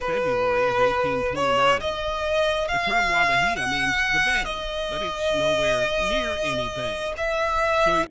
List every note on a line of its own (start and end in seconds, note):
0.00 1.35 B4
1.35 1.80 C#5
1.80 2.68 D#5
2.68 3.56 F5
3.56 4.45 F#5
4.45 7.13 D#5
7.16 8.06 E5